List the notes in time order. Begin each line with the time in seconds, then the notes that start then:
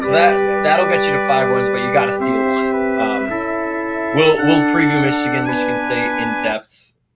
0.00 G3 G4 B4 D5
2.19 C4 C5 E5
2.72 B4
3.25 C#4 E4 A4
4.37 D4 F#5
5.45 B3 B4 G#5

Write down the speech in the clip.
so that that'll get you to five wins, but you got to steal one. Um, we'll we'll preview Michigan, Michigan State in depth,